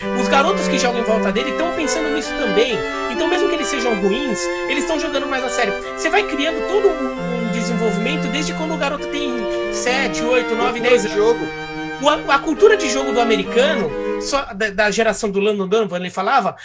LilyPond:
<<
  \new Staff \with { instrumentName = "violin" } { \time 4/4 \tempo 4 = 134 d''2. e''4 | fis''4 g''4 a''2 | g''4 a''2. | g''4 e''2. |
f''1 | d''2 dis''4 f''4 | g''1 | dis''4 e''4 dis''8 cis''8 b'4 | }
  \new Staff \with { instrumentName = "violin" } { \time 4/4 b'4 c''4 b'4 c''4~ | c''4 d''4 e''4 d''4~ | d''8 c''2~ c''8 d''4~ | d''4 c''2.~ |
c''1 | ais'1~ | ais'1 | gis'2 ais'4 gis'4 | }
  \new Staff \with { instrumentName = "viola" } { \time 4/4 g'4 a'4 g'2 | a'4 d'4 a'8 g'8 f'4 | g'4 f'2. | g'2~ g'8 a'8 ais'8 g'8 |
a'1 | f'2 dis'4. d'8 | dis'1~ | dis'4 cis'4 ais4 dis'4 | }
  \new Staff \with { instrumentName = "cello" } { \time 4/4 g4 fis4 g4 c'4 | b8 a8 b4 cis'4 d'4 | e'4 f'4. e'8 d'8 c'8 | b4 c'2. |
f1 | ais4. gis8 g8 dis8 ais4 | dis1 | c'4 cis'4 g4 gis4 | }
>>